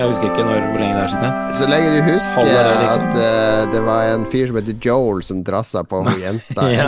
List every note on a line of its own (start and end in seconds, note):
0.00 1.09 F3
0.00 2.20 C4
0.00 1.10 A4
0.00 0.56 D5
0.58 0.83 E5
0.83 1.10 F5
1.09 3.27 G3
1.09 4.37 G4
1.09 2.22 E5
2.22 3.30 B3
2.22 2.72 D5
2.72 4.35 C5
3.29 4.38 C3
3.29 4.39 E4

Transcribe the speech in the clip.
Jeg husker ikke når, hvor lenge det er siden. jeg. Så lenge du husker det, liksom? at uh, det var en fyr som heter Joel som drassa på hun jenta Ja.